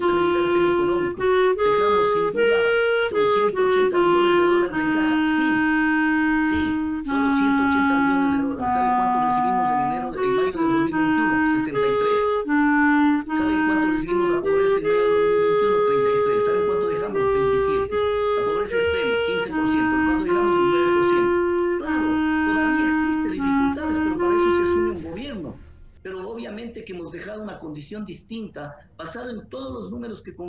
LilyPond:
\new Staff \with { instrumentName = "clarinet" } { \time 4/4 \tempo 4 = 77 f'4. fis'8 gis'4 ais'4 | gis'8 fis'8 f'4 dis'2~ | dis'4 cis'2 b4~ | b4 fis'8 e'8 dis'4 gis'4 |
d'4 dis'4 f'8 g'8 gis'4~ | gis'2 g'4 gis'4 | ais'4 dis'4 f'2 | dis'2 cis'8 dis'8 f'4 | }